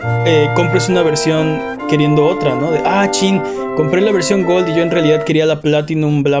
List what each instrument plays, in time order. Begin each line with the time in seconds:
0.00 tuba A#2, trombone D4, horn A#4, trumpet F5
0.88 tuba A#3, trombone E4, trumpet G5
1.35 tuba C4
1.78 tuba D4, trombone F4, horn A4, trumpet F5
2.66 tuba B3, trombone D4, horn G4
3.53 trombone C4, tuba C4, trumpet E5
3.96 trombone E4, horn C5
4.40 tuba C#4, trombone A4, horn E5
4.88 trombone A#4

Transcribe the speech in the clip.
eh, compres una versión queriendo otra, ¿no? De, ah, chin, compré la versión Gold y yo en realidad quería la Platinum, bla,